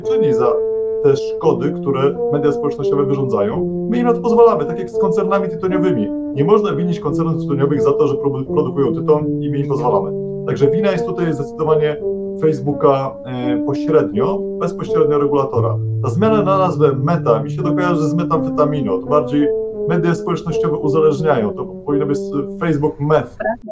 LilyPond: \new Staff \with { instrumentName = "tuba" } { \time 4/4 \tempo 4 = 85 a2 f4 ais4 | g4 f4 ais4 a4 | d'4 gis4 e4 a4 | f8 e8 d4 g4 a8 ais8~ |
ais8 a8 g4 cis'4 d'4 | g4 a4 a,4 d4~ | d4 d'4 c'4 b8 a8 | gis4 a8 g8 fis4 g4 | }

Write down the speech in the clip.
czyni, za te szkody, które media społecznościowe wyrządzają. My im na to pozwalamy, tak jak z koncernami tytoniowymi. Nie można winić koncernów tytoniowych za to, że produkują tyton i my im pozwalamy. Także wina jest tutaj zdecydowanie Facebooka e, pośrednio, bezpośrednio regulatora. Ta zmiana na nazwę meta mi się to kojarzy z metamfetaminą, to bardziej media społecznościowe uzależniają, to powinno być Facebook meth.